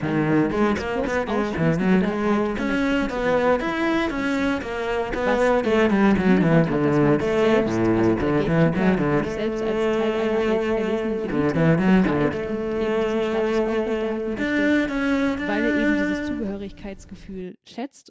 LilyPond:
\new Staff \with { instrumentName = "cello" } { \time 4/4 \tempo 4 = 117 dis4 gis8 ais8 b8 gis8 e8 fis8 | gis4 cis'4 b4 e'4 | cis'4 ais4 b4 a8 g8 | fis8 e8 d4 a4 a,4 |
d8 e8 fis8 d8 a2~ | a2 d8 e8 fis8 d8 | a1 | d'4 cis'4 d'2 | }